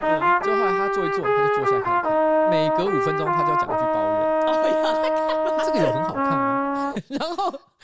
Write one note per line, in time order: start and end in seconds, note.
0.01 0.20 D#4
0.20 0.41 F4
0.41 1.23 G4
1.23 1.63 G#4
1.63 1.83 G4
1.85 2.04 F4
2.04 2.85 D#4
2.86 3.26 G4
3.26 3.66 F4
3.70 6.13 D#4
6.13 6.95 C#4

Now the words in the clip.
嗯，结果后来他坐一坐，他就坐下来开始看。每隔五分钟，他就要讲一句抱怨。哦呀，他干嘛？这个有很好看吗？然后